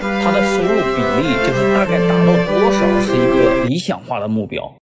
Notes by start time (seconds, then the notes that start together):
0.00 G3 G4 B4 F5
0.62 C4 C5 E5
0.96 B3
1.22 A3 C4 F5
1.42 F4
1.51 G3 G4 E5
1.86 F3 A4 D5
2.45 G3 G4 B4
2.78 F4
3.06 C3 E4 G4 C5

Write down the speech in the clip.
它的收入比例就是大概达到多少是一个理想化的目标